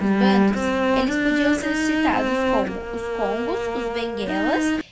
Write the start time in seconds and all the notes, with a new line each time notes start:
0.00 G3
0.54 C4
1.07 D4
1.61 D#4
2.12 C4
2.67 A#3
4.27 D#4